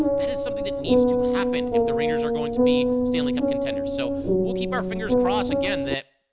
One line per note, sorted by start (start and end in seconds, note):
0.00 0.85 C#4
0.88 1.71 B3
1.71 2.56 A#3
2.56 3.39 B3
3.39 4.24 C#4
4.27 5.09 F#3
5.09 5.49 B3
5.49 5.91 C#4